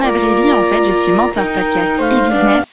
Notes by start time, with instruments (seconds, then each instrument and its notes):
0.00 double bass A#3, viola F4, flute D5
0.07 clarinet A#5
1.34 double bass D#4, viola D#4, flute A#4, clarinet G5
1.98 double bass A3, flute C5, clarinet F5
2.29 double bass B3, viola D4, flute D5